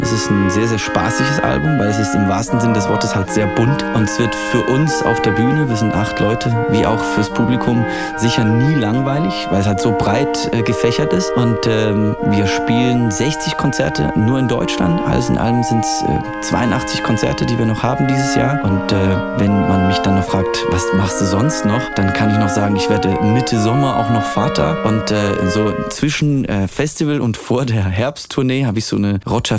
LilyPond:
<<
  \new Staff \with { instrumentName = "flute" } { \time 4/4 \tempo 4 = 74 cis''4 dis''4 f''4 dis''4 | gis''2 g''4 f''4~ | f''4 g''2 f''4~ | f''4 dis''2 f''4 |
g''2 gis''4 g''4 | gis''2 f''4 dis''4 | f''4 cis''4 dis''4 f''4 | fis''4 f''4 dis''2 | }
  \new Staff \with { instrumentName = "oboe" } { \time 4/4 gis'2. ais'4 | gis'8 ais'8 c''4 g'4 c''4 | ais'4. gis'8 ais'8 g'8 c''4 | ais'1~ |
ais'1 | c''2 gis'4 ais'4 | c''4 ais'4. gis'4. | ais'8 c''8 cis''2 c''4 | }
  \new Staff \with { instrumentName = "clarinet" } { \time 4/4 f'4 dis'4 cis'4 ais4 | dis'1 | d'4 dis'2. | d'4 g'2 d'4 |
dis'2 f'4 dis'4~ | dis'2 cis'2 | c'4 f'4 dis'4 cis'4~ | cis'8 dis'8 f'8 cis'8 ais'4 gis'4 | }
  \new Staff \with { instrumentName = "bassoon" } { \time 4/4 cis'4 c'4 cis'4 g4 | f8 g8 gis4 ais4 gis4 | ais8 gis8 g8 f8 dis4 gis4 | ais4 dis2 ais4 |
dis'2 d'4 dis'4 | gis2 cis'4 g4 | a4 ais4 c'4 cis'8 c'8 | ais4 gis4 g4 gis4 | }
>>